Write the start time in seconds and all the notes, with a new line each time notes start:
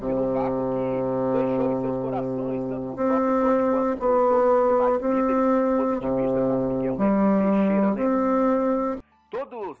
0.00 C3
2.96 C4
3.99 B3
5.00 C4
6.00 C3
6.98 G3
7.95 C4